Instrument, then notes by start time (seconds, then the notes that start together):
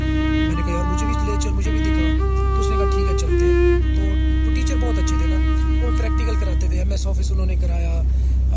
viola
0.00 D#4
0.53 D4
1.64 D#4
2.18 G4
3.28 F4
3.80 D#4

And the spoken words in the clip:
میں نے کہا، یار مجھے بھی لے چل، مجھے بھی دکھا۔ تو اس نے کہا، ٹھیک ہے، چلتے ہیں۔ تو وہ ٹیچر بہت اچھے تھے نا۔ وہ پریکٹیکل کراتے تھے ایم ایس آفس انہوں نے کرایا۔